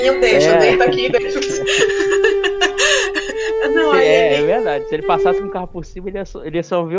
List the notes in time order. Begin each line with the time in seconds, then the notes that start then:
0.00 F#4
1.12 G4
3.31 A4
5.00 G4